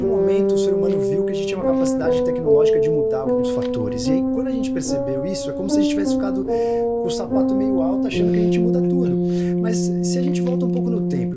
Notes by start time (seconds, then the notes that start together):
0.00 G3
1.61 C4
2.03 B3
2.44 A3
3.24 B3
4.04 C4
4.87 C#4
5.68 D4
6.04 C4
6.47 A#3
7.30 C4
8.13 F3